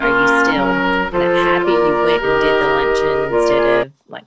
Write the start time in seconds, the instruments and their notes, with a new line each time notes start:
0.00 bassoon A#3, clarinet C#4, oboe F4, flute A#4
0.55 bassoon F#3, oboe A#4
1.11 bassoon F3, clarinet F4, oboe A4, flute C5
1.63 bassoon A#3, oboe A#4, flute D5
2.19 bassoon D#3, clarinet G4, flute D#5
3.29 bassoon A#3, clarinet F4, flute D5
3.57 oboe G#4